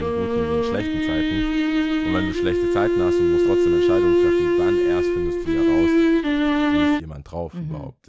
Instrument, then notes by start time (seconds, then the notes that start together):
viola
0.00 A#3
0.78 D#4
2.33 F4
5.45 E4
6.23 D4